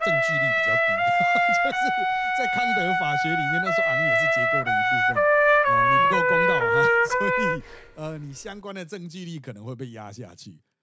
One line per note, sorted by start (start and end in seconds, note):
0.00 0.97 E5
0.97 1.70 F5
1.71 3.65 F#5
3.65 4.63 E5
4.65 5.14 F#5
5.15 5.64 D5
5.64 6.12 C#5
6.12 6.60 B4
6.60 7.08 A#4
7.10 7.59 B4